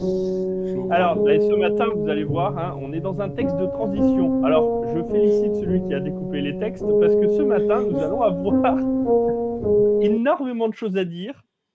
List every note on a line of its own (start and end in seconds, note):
0.00 1.13 F#3
1.13 2.26 G#3
2.28 3.40 C#3
3.40 3.96 C#4
3.97 4.53 C4
4.53 5.08 A#3
5.08 5.65 G#3
5.67 6.80 F#3
6.82 7.91 G#3
7.91 8.48 C#4
8.50 9.05 C4
9.05 9.61 A#3
9.62 10.17 G#3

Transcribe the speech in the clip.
Alors, bah, ce matin, vous allez voir, hein, on est dans un texte de transition. Alors, je félicite celui qui a découpé les textes parce que ce matin, nous allons avoir énormément de choses à dire.